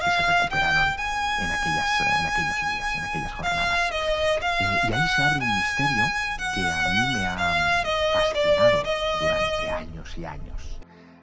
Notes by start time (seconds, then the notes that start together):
0.00 F5
0.50 G5
0.97 G#5
3.42 F5
3.91 D#5
4.41 F5
4.92 F#5
5.40 G#5
6.38 F#5
7.37 F5
7.84 D#5
8.34 D5
8.84 D#5